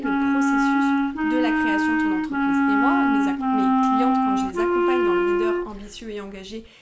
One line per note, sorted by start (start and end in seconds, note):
0.00 1.13 C#4
1.14 2.27 D#4
2.28 3.38 C#4
3.38 4.51 C4
4.53 5.66 F4